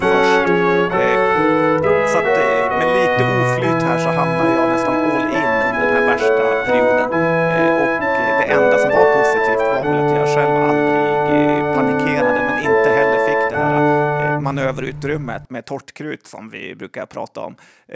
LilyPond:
<<
  \new Staff \with { instrumentName = "trumpet" } { \time 4/4 \tempo 4 = 133 fis''4 cis''4 fis''2 | e''2 dis''2 | gis''2.~ gis''8. a''16~ | a''8. gis''4 fis''2 gis''16~ |
gis''4.~ gis''16 a''4 fis''4 a''16~ | a''4~ a''16 g''8 fis''2~ fis''16~ | fis''2. gis''4 | a''2 fis''2 | }
  \new Staff \with { instrumentName = "horn" } { \time 4/4 a'4 gis'4 cis''4 b'4~ | b'4 cis''4 b'2~ | b'2.~ b'8. cis''16~ | cis''8. gis'4 cis''4 b'4~ b'16~ |
b'4.~ b'16 cis''4 d''4~ d''16~ | d''8. cis''4 a'2~ a'16~ | a'2. b'4 | cis''2 a'2 | }
  \new Staff \with { instrumentName = "trombone" } { \time 4/4 cis'2 a'2 | gis'4 fis'2. | e'1~ | e'2~ e'8. dis'4 e'16~ |
e'2~ e'8. b4 fis'16~ | fis'8. e'4 d'2~ d'16~ | d'1 | e'2 d'2 | }
  \new Staff \with { instrumentName = "tuba" } { \time 4/4 fis4 f4 fis4 dis4 | gis4 ais4 b4 b,4 | e4.~ e16 e'4 dis'4 cis'16~ | cis'8. b4 a4 b4 e16~ |
e8. e'4 cis'4 gis4 a16~ | a4.~ a16 d2~ d16~ | d4 d'4 c'4 b4 | a2 d2 | }
>>